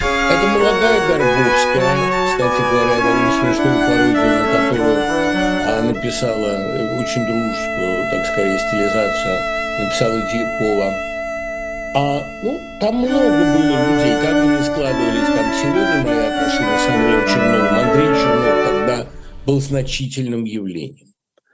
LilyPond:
<<
  \new Staff \with { instrumentName = "violin" } { \time 4/4 \tempo 4 = 101 f''4 fis''4 gis''4 a''16 gis''16 a''8 | gis''2 fis''4 e''4 | fis''2 e''2~ | e''1~ |
e''1~ | e''2 fis''2~ | fis''4 a''4. g''8 fis''4~ | fis''4 e''4. d''4. | }
  \new Staff \with { instrumentName = "trumpet" } { \time 4/4 cis''2 b'4 cis''4 | d''4 cis''8. b'16 a'2~ | a'1~ | a'1~ |
a'1~ | a'1~ | a'1 | b'2 a'2 | }
  \new Staff \with { instrumentName = "cello" } { \time 4/4 gis'4 fis'2.~ | fis'4 e'4. d'4 cis'8 | d'2 cis'2~ | cis'1~ |
cis'1~ | cis'2 d'2~ | d'4 e'8 d'8 e'4 d'4~ | d'2 cis'4 fis'4 | }
  \new Staff \with { instrumentName = "bassoon" } { \time 4/4 cis'4 ais4 b4 fis4 | b4 cis'4 d'4 a4 | d8 e8 fis8 d8 a2~ | a1~ |
a1~ | a2 d'4 d4 | d'4 cis'2 d'8 cis'8 | b8 a8 g4 a4 d4 | }
>>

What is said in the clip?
Это молодая Горбовская, кстати говоря, довольно смешную пародию, на которую а, написала э, очень дружескую, так сказать, стилизацию, написала Дьякова. А, ну, там много было людей, как бы ни складывались там сегодня мои отношения с Андреем Черновым. Андрей Чернов тогда был значительным явлением